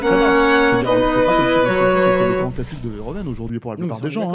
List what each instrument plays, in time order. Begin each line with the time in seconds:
0.00 bassoon A#3, clarinet C#4, oboe C#5, violin F#5
0.84 bassoon B3, clarinet D#4, oboe B4, violin D#5
1.27 clarinet E4
1.65 bassoon F#3, clarinet F#4, violin C#5